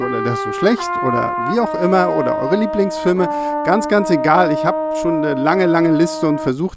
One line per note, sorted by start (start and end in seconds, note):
0.00 0.78 G4
0.78 1.57 F4
1.58 3.16 D#4
3.17 3.95 D4
3.95 6.52 D#4